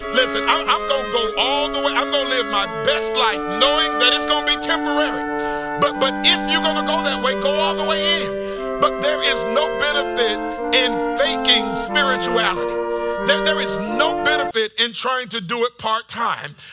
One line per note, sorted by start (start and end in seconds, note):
0.00 0.65 C#4
0.00 2.64 G#4
0.00 0.63 C#5
0.00 0.64 E5
0.63 1.31 G#3
0.63 1.29 C5
0.63 1.30 D#5
1.30 2.63 C#4
1.30 3.28 C#5
1.30 3.30 E5
2.63 3.29 A3
2.63 4.62 A4
3.29 5.26 D4
3.29 4.61 D5
3.29 5.89 F#5
4.61 7.26 D4
4.61 5.93 A4
5.26 5.92 D3
5.89 8.55 G3
5.89 8.56 B4
5.89 7.21 G5
7.24 9.90 G4
7.24 8.54 D5
8.54 9.21 C4
8.54 10.88 C5
8.54 9.86 E5
9.22 9.86 A#3
9.86 10.52 A3
9.86 10.21 F4
9.86 12.54 F5
10.21 10.54 D#4
10.56 11.22 A#3
10.56 11.19 D4
10.88 11.20 A#4
11.19 11.86 A3
11.19 11.85 C4
11.19 11.53 C5
11.55 11.88 A#4
11.86 12.19 G3
11.86 13.17 F4
11.86 12.54 A4
12.19 12.52 F3
12.53 13.16 A#3
12.53 14.16 A#4
12.53 13.52 D5
13.16 13.82 G3
13.16 13.83 G4
13.52 13.85 D#5
13.84 14.50 D3
13.84 14.51 F4
13.84 14.51 F5
14.16 14.49 A4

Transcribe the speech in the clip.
Listen, I'm going to go all the way. I'm going to live my best life knowing that it's going to be temporary. But, but if you're going to go that way, go all the way in. But there is no benefit in faking spirituality. There, there is no benefit in trying to do it part time.